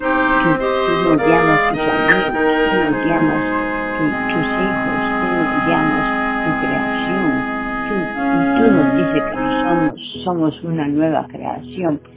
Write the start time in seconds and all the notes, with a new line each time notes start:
0.00 C4 D#4 G4 C5
0.59 G4 C5 D#5
1.17 A#3 G#4 D5 F5
1.48 G#3
1.73 D#4 A#4 D#5 G5
2.32 D#3 D#4 A#4
2.90 G#3 G#4 C5
4.07 C4 D#5
8.13 C#4 F5
8.76 D#5
9.32 C4 D#4 G#5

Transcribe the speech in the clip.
tus, tú nos llamas tus amigos, tú nos llamas tus hijos, tú nos llamas tu creación, tú, tú nos dices que no somos, somos una nueva creación.